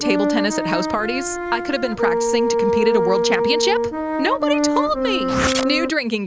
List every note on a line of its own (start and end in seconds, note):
0.00 0.48 D4
0.48 0.97 D#4
0.97 1.96 F4
1.97 3.90 A#3
3.90 4.39 D#4
4.39 4.88 D4
4.93 5.90 C4